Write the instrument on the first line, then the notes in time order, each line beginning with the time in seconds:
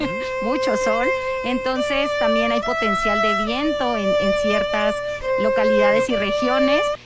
violin
0.00 C5
1.75 D5
2.62 E5
3.46 D5
5.21 C5
6.09 D5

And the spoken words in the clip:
mucho sol. Entonces también hay potencial de viento en, en ciertas localidades y regiones.